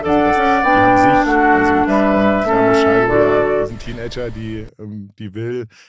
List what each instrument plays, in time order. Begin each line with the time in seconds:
0.00 bassoon D4, clarinet A4, oboe D5, flute F#5
0.36 bassoon C#4
0.62 bassoon B3, clarinet D4, flute G5
1.25 bassoon A3, oboe F#4, flute F#5
1.86 bassoon G3, oboe B4, flute E5
2.44 bassoon A3, clarinet C#4, oboe A4
3.06 bassoon D3, clarinet F#4, flute D5